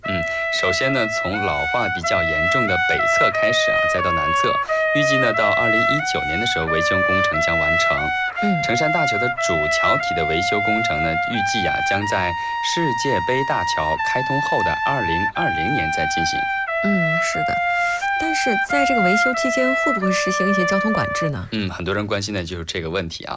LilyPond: \new Staff \with { instrumentName = "trumpet" } { \time 4/4 \tempo 4 = 90 e''2 fis''4 e''4 | fis''8 e''8 dis''4 cis''4 dis''4 | e''4 fis''4 d''4 e''4 | fis''8 f''4. e''4 f''4~ |
f''4 g''4 ais''2~ | ais''4 a''2 g''4~ | g''4 e''4 f''4 g''4 | f''4 e''4 d''2 | }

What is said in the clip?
嗯，首先呢，从老化比较严重的北侧开始啊，再到南侧，预计呢到二零一九年的时候维修工程将完成。嗯，城山大桥的主桥体的维修工程呢，预计啊将在世界杯大桥开通后的二零二零年再进行。嗯，是的，但是在这个维修期间，会不会实行一些交通管制呢？嗯，很多人关心的就是这个问题啊。